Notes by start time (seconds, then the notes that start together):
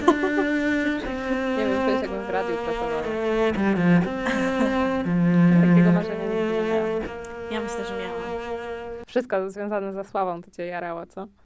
0.00 D4
1.05 C4
2.04 A#3
3.04 A3
3.56 G3
3.76 F3
4.05 C4
5.04 F3
6.01 A3
7.06 A#3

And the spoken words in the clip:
Dlaczego? Nie wiem, czuję się jakbym w radiu pracowała. Naprawdę. Takiego marzenia nigdy nie miałam. Ja myślę, że miałam. Wszystko związane ze sławą to cię jarało, co?